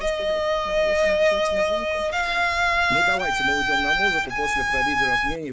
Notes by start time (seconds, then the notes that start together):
0.00 D#5
2.11 F5
3.19 G5
4.30 G#5